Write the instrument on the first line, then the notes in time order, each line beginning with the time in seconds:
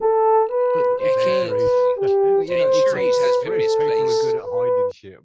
horn
0.00 A4
0.49 B4
0.98 C5
1.49 B4
1.96 G4
2.48 C5
2.95 B4
3.44 A4
4.43 B4